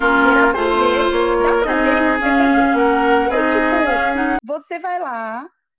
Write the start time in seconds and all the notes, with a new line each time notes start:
0.00 A#3 C#4 F4 A#4
0.52 A3 F4 C5
1.11 A#3 C#5
1.39 A#4
1.62 C4 D#4 G#4 D#5
2.20 C#4 F5
2.73 A#3 A#4 F#5
3.29 C4 D#4 G#4 D#5
3.83 C#4 F5
4.14 D#4 F#5